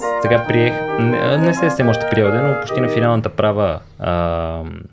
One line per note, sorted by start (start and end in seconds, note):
0.00 0.44 A#3
0.00 0.45 F4
0.00 0.45 D5
0.00 0.22 A#5
0.23 1.30 G5
0.44 0.88 D#3
0.44 0.87 D#4
0.44 1.36 A#4
0.87 1.11 D#4
0.87 1.10 G4
1.11 1.33 D4
1.11 1.33 F4
1.30 1.78 C4
1.30 1.55 D#4
1.30 1.57 C5
1.30 1.75 G#5
1.55 1.77 F4
1.55 1.78 D5
1.78 2.69 A#3
1.78 1.99 G4
1.78 2.22 D#5
1.78 2.23 G5
1.99 2.21 A#4
2.22 2.67 G#4
2.22 2.66 D5
2.22 2.67 F5
2.67 3.15 D#3
2.67 3.11 G4
2.67 3.13 A#4
2.67 3.12 D#5